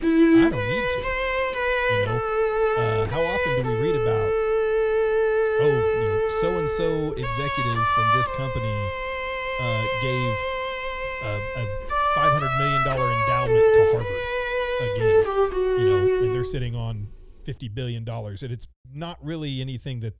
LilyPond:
\new Staff \with { instrumentName = "viola" } { \time 4/4 \tempo 4 = 116 e'4 b'4 c''4 b'4 | a'2 b'4 a'4~ | a'1~ | a'2 cis''4 d''4 |
c''1~ | c''2. d''4 | e''4 cis''4 a'4 b'4~ | b'4 a'8 g'8 fis'2 | }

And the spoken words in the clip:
I don't need to. You know, uh, how often do we read about, oh, you know, so and so executive from this company uh, gave a, a five hundred million dollar endowment to Harvard again, you know, and they're sitting on fifty billion dollars, and it's not really anything that